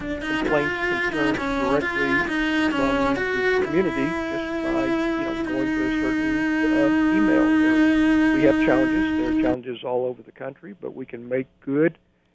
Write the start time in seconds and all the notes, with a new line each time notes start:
0.00 D4
0.21 D#4
0.48 F4
1.12 D#4
1.37 C#4
1.81 F4
2.27 D#4
2.71 C#4
3.16 F#4
3.64 E4
5.45 D#4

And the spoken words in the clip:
complaints, concerns directly from the community just by you know going to a certain uh, email area. We have challenges. There are challenges all over the country, but we can make good.